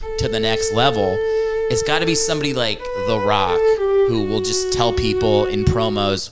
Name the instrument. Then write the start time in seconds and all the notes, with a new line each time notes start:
viola
0.02 A4
2.78 B4
3.47 A4
3.77 G4
4.15 F#4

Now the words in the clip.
to the next level, it's got to be somebody like The Rock who will just tell people in promos,